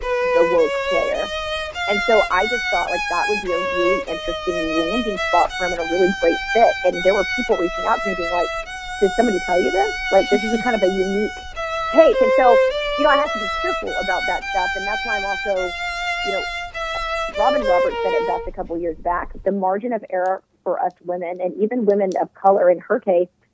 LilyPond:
\new Staff \with { instrumentName = "violin" } { \time 4/4 \tempo 4 = 104 b'4 cis''4 dis''4 f''4 | fis''4 gis''4 cis''4 dis''4~ | dis''4 e''8 fis''8 g''2 | fis''4 e''2 fis''4~ |
fis''1 | e''4 c''4 d''4 e''4 | fis''4 g''2 f''4~ | f''4 e''4 d''8 c''8 ais'4 | }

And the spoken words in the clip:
the woke player. And so I just thought like that would be a really interesting landing spot for him and a really great fit. And there were people reaching out to me being like, did somebody tell you this? Like, this is a kind of a unique take. And so, you know, I have to be careful about that stuff. And that's why I'm also, you know, Robin Roberts said it best a couple years back. The margin of error for us women and even women of color in her case